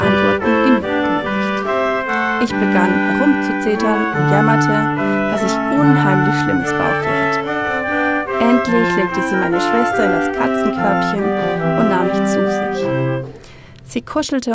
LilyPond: <<
  \new Staff \with { instrumentName = "clarinet" } { \time 4/4 \tempo 4 = 145 d''4 c''4 d''2 | e''4 fis''4 g''2~ | g''4. fis''2~ fis''8 | e''2 fis''2~ |
fis''8 g''8 a''4 fis''4 g''4 | e''4 a''4 g''4 f''4~ | f''4 e''4 f''4 d''4 | e''4 d''4.~ d''16 c''4~ c''16 | }
  \new Staff \with { instrumentName = "trumpet" } { \time 4/4 b'4 a'4 g'8 a'8 b'4 | c''2 b'2~ | b'4 cis''4 a'2 | b'4 a'2. |
d''4 e''4 d''2 | c''2~ c''8 ais'8 a'4 | g'2 a'4 g'4~ | g'1 | }
  \new Staff \with { instrumentName = "clarinet" } { \time 4/4 g'4 e'4 d'4 g'4~ | g'4 a'4 d'2~ | d'4 e'4 d'2~ | d'4 cis'4 d'2 |
a'2. d'4 | g'4 f'4 e'4 f'4 | d'4 c'2 b4 | c'2 b4 e'4 | }
  \new Staff \with { instrumentName = "double bass" } { \time 4/4 g4 a4 b4 g4 | c'4 a4 g2~ | g4 a4 d2 | g4 a4 d2 |
d'4 cis'4 d'8 c'8 b4 | c'4 f4 c'4 d'4 | b4 c'4 f4 g8 f8 | e8 f8 g2 c4 | }
>>